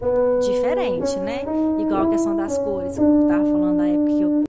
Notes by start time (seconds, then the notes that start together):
0.01 B3
0.99 C#4
1.46 D#4
1.98 E4
2.47 C#4
2.97 D4